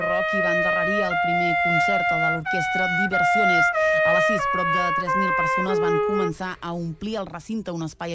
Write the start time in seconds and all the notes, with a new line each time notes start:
0.00 D#5
1.09 F5
2.45 F#5
3.11 F5
3.73 D#5
4.38 C#5
5.06 C5
5.68 G#4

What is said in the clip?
Rock i va endarrerir el primer concert, de l'orquestra Diversiones. A les 6, prop de 3.000 persones van començar a omplir el recinte, un espai